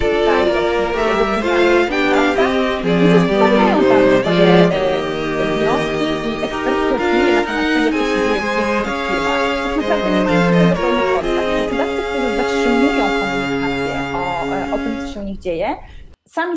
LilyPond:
<<
  \new Staff \with { instrumentName = "violin" } { \time 4/4 \tempo 4 = 127 d''2 e''4 f''4 | g''8 f''8 dis''4 d''2 | c''4 d''4 dis''2~ | dis''2~ dis''8. f''4 fis''16~ |
fis''8. gis''2 f''4~ f''16~ | f''8. dis''4 f''8 dis''8 cis''4 dis''16~ | dis''8. f''2.~ f''16~ | f''1 | }
  \new Staff \with { instrumentName = "violin" } { \time 4/4 a'4 ais'2 c''4 | g'2 gis'4 g'8 f'8 | dis'4 f'4 g'2~ | g'4.~ g'16 ais'2~ ais'16~ |
ais'8. gis'4 c''4 cis''4~ cis''16~ | cis''8. c''2 ais'4 gis'16~ | gis'1~ | gis'1 | }
  \new Staff \with { instrumentName = "viola" } { \time 4/4 f'2 g'4 f'4 | d'4 c'2 b4 | g4 gis4 ais2~ | ais4.~ ais16 g'4 f'4 dis'16~ |
dis'4.~ dis'16 gis'2~ gis'16~ | gis'4.~ gis'16 a'4 f'8 fis'8 f'16~ | f'16 dis'8 cis'2.~ cis'16~ | cis'1 | }
  \new Staff \with { instrumentName = "cello" } { \time 4/4 d'8 c'8 ais4 a8 g8 a4 | b4 c'4 f4 g4 | c4 f4 dis2~ | dis4.~ dis16 dis'4 d'4 dis'16~ |
dis'8. c'4 gis4 cis'4~ cis'16~ | cis'8. gis8 fis8 f4 ais4 c'16~ | c'8. cis'2.~ cis'16 | cis2. cis'4 | }
>>